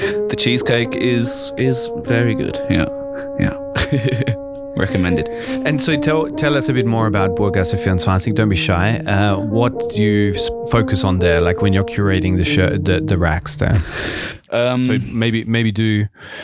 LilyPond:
\new Staff \with { instrumentName = "tuba" } { \time 4/4 \tempo 4 = 145 gis4. ais8 c'4 cis'4 | ais4 c'4 cis'2~ | cis'2.~ cis'8. c'16~ | c'16 ais4 c'4 d'4 dis'8.~ |
dis'16 g8 dis8 ais2~ ais8. | dis2 dis'8 d'8 c'8 ais8 | gis4 ais4 c'4 a4 | ais4 dis4 d4 dis4 | }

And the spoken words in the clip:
the cheesecake is is very good. Yeah, yeah. Recommended. And so tell tell us a bit more about Burggasse 24. Don't be shy. Uh, what do you focus on there? Like when you're curating the shirt, the, the racks there. Um, So maybe maybe do